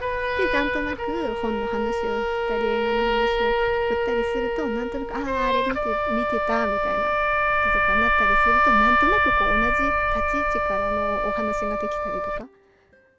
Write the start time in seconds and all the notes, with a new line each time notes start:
0.00 B4
0.98 A#4
5.26 C5
5.74 D5